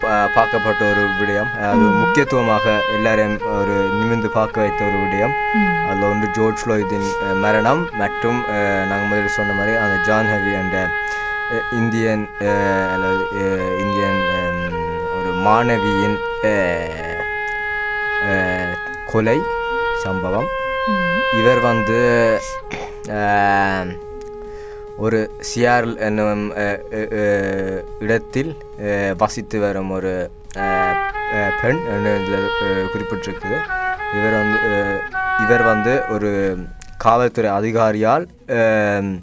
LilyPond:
\new Staff \with { instrumentName = "oboe" } { \time 4/4 \tempo 4 = 53 gis'4. ais'8 c''4 ais'4 | gis'2 ais'4 gis'4~ | gis'2. ais'4 | c''4 ais'2 gis'4~ |
gis'4 ais'4 c''2 | gis'1~ | gis'2. g'8 gis'8 | ais'4. gis'16 fis'16 gis'4 fis'4 | }